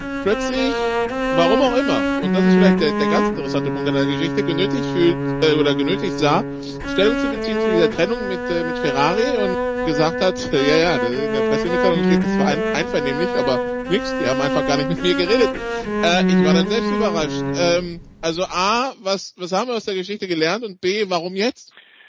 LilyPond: \new Staff \with { instrumentName = "cello" } { \time 4/4 \tempo 4 = 108 cis'8 c'8 ais4 c'4 cis'4 | fis4 gis4 cis2~ | cis1~ | cis16 cis'4 a4 b4.~ b16~ |
b2. c'8 b8 | a4 b8 fis8 g8 a8 b4~ | b4 c'2 cis'8 c'8 | ais8 gis8 fis4 gis4 cis4 | }